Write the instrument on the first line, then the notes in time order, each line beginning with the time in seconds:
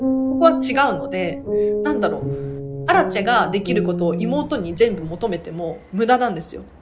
tuba
0.00 C4
0.71 C#4
1.46 G#3
2.22 C#3
2.93 F#3
3.65 F3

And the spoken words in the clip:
ここは違うので、なんだろう。アラチェができることを妹に全部求めても無駄なんですよ。